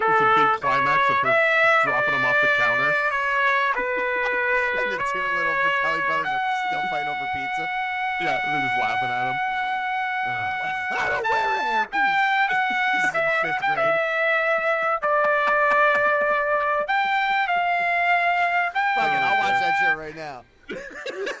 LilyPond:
\new Staff \with { instrumentName = "trumpet" } { \time 4/4 \tempo 4 = 96 a'4 cis''4 e''4 d''4~ | d''4 cis''4 b'2 | cis''2 fis''2~ | fis''1~ |
fis''2 a''4 g''4 | fis''4 e''8 fis''16 g''16 e''2 | d''2. g''4 | f''2 g''2 | }